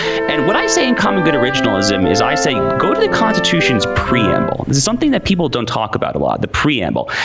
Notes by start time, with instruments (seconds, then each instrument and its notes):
0.00 tuba A3, horn E4, oboe A4, flute C5
1.01 tuba B3, horn D4, oboe G4, flute D5
1.53 tuba C4, horn C4, flute E5
2.01 tuba A3, oboe A4, flute F5
2.51 tuba G3, oboe E4, flute E5
3.05 tuba F3, oboe A4, flute D5
3.55 tuba G3, horn B3, oboe G4
3.80 oboe F4
4.03 tuba C3, horn G3, oboe E4, flute C5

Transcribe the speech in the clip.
And what I say in common good originalism is I say go to the Constitution's preamble. This is something that people don't talk about a lot, the preamble.